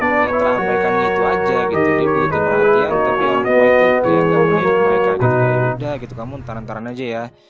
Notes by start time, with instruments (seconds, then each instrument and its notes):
0.00 tuba B3, trombone D4, horn B4, trumpet D5
0.27 trombone E4, trumpet C#5
0.56 tuba F#3, trombone F#4, horn A#4
1.71 tuba D#3, trombone G4, trumpet D#5
2.05 trumpet C#5
2.29 tuba G#3, trombone D#4, horn G#4, trumpet B4
2.62 trombone E4
2.88 tuba A#3, trombone D#4, horn F#4, trumpet C#5
3.19 trombone C#4
3.44 tuba B3, trombone B3, trumpet D#5
4.03 tuba E3, horn G#4, trumpet C#5
4.32 trombone A#3
4.48 trombone G#3
4.59 tuba F#3, trombone A#3, horn F#4
5.20 tuba B2, trombone D#4, trumpet B4